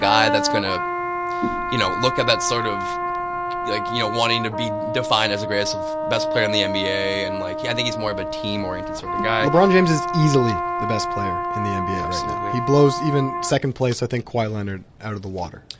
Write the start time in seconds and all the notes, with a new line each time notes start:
0.00 D4
0.65 F4
4.50 D#4
9.03 F4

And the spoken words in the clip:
guy that's gonna, you know, look at that sort of like you know wanting to be defined as the greatest of best player in the NBA, and like I think he's more of a team oriented sort of guy. LeBron James is easily the best player in the NBA right now. He blows even second place, I think, Kawhi Leonard out of the water.